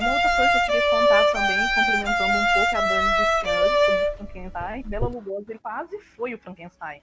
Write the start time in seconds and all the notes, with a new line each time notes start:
0.00 F5
0.68 D5
1.34 G5
2.05 F5
2.74 E5
3.45 D5